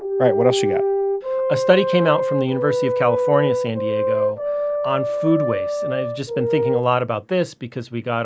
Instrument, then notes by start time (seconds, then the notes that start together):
horn
0.00 G4
1.22 C5
2.48 B4
3.74 C5
4.36 D5
6.27 A#4